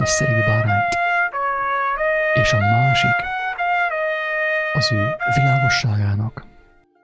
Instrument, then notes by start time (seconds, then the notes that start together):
trumpet
0.00 D#5
0.67 F5
1.32 C#5
1.97 D#5
2.60 F5
3.22 F#5
3.58 F5
3.90 D#5
5.19 F5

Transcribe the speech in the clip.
a szerint bárányt, és a másik az ő világosságának,